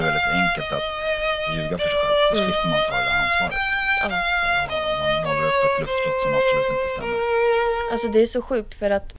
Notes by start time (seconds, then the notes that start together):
0.00 F5
0.57 D#5
1.78 D5
2.34 D#5
2.90 F5
3.50 G5
4.09 F5
4.69 D#5
5.24 C#5
5.85 C5
7.00 A#4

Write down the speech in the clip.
är väldigt enkelt att ljuga för sig själv, så Mm. slipper man ta det där ansvaret. Ja. Så här, och man målar upp ett luftslott som absolut inte stämmer. Alltså det är så sjukt för att